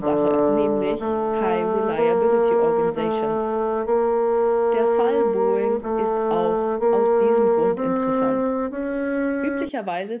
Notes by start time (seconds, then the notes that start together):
0.00 D3
0.99 A3
1.95 A#3
2.95 A3
3.85 A#3
5.82 A3
6.79 A#3
7.75 C4
8.70 C#4